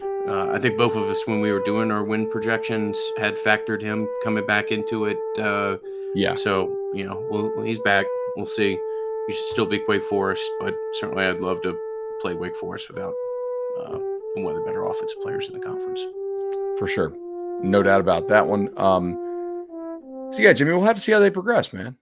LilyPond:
\new Staff \with { instrumentName = "horn" } { \time 4/4 \tempo 4 = 93 g'4 a'4 b'4 a'4~ | a'2 b'4 a'4~ | a'4 g'2 a'4 | b'4 a'2.~ |
a'1 | b'4. g'8 a'4. g'8 | fis'4 g'4. f'4. | g'4 f'4. e'8 c'4 | }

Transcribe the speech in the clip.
uh, I think both of us, when we were doing our win projections, had factored him coming back into it. Uh, yeah. So you know, well, he's back. We'll see. You should still be Wake Forest, but certainly I'd love to play Wake Forest without uh, one of the better offensive players in the conference. For sure. No doubt about that one. Um, so yeah, Jimmy, we'll have to see how they progress, man.